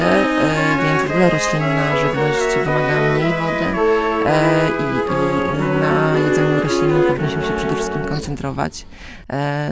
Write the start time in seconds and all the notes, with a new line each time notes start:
0.00 C4 D#4 D#5 G#5
0.52 C#4 F4 C#5
0.78 F#4
1.06 G#3 G#4 C5 D#5
1.58 C#4 C#5 E5
1.89 B3
2.13 A#3 F#4 F#5
2.40 E5
2.65 B3 B4 D#5
2.94 A3
3.20 G#3 E4 E5
3.47 D#5
3.73 A3 A4 C#5
4.24 E3 G#4 B4
5.06 F3 C#4 C#5
5.57 F#3 F#4 B4
5.82 A4
6.10 B2 D4 G#4
6.65 C#3 C#4 F4
6.89 B3
7.17 F#2 A3 C#4 F#4